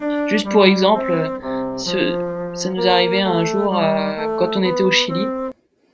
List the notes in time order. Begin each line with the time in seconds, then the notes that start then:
0.00 D4
0.44 G3
0.94 C4
1.41 C3
1.84 F3
2.76 A#3
3.23 A3
3.69 G3
4.16 A3
4.62 B3
5.08 C4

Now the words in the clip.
Juste pour exemple, ce, ça nous arrivé un jour quand on était au Chili